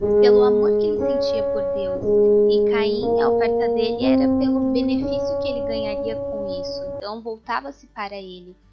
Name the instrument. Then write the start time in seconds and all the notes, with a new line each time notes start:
tuba
0.00 G#3
0.99 C#4
2.01 G#3
3.02 A#3
4.00 C4
5.00 C#4